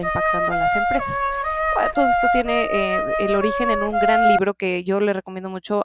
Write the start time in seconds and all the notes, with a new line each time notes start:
0.02 D#5
0.50 F5
0.99 C#5
1.43 D#5
1.94 F5
2.44 D#5
3.39 C#5
3.92 F5